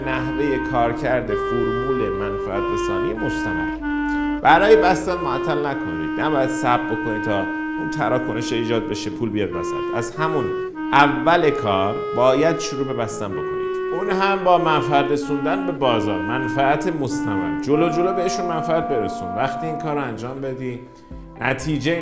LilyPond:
\new Staff \with { instrumentName = "clarinet" } { \time 4/4 \tempo 4 = 95 dis'2 g'2 | f'4 dis'4 d'4 dis'4 | f'4 dis'2.~ | dis'2. f'4 |
fis'4 dis'4 gis'2~ | gis'4 fis'2 f'4 | cis'4 dis'2 d'4 | ais1 | }